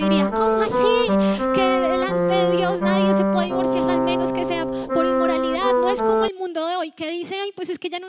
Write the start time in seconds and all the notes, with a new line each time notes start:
0.00 G3
0.30 A3
0.70 B3
1.07 G3
1.37 C4
2.07 F3
2.80 G3
3.47 C3
4.87 C4
5.60 B3
5.96 A3